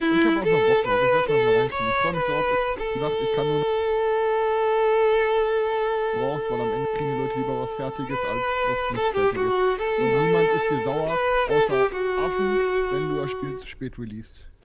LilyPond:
\new Staff \with { instrumentName = "violin" } { \time 4/4 \tempo 4 = 141 e'4 a'4 b'4 a'4 | cis''4 b'4. a'4.~ | a'1~ | a'1~ |
a'2. b'4~ | b'4 a'8 g'8 fis'4 a'4~ | a'2 b'4 a'8 g'8 | fis'1 | }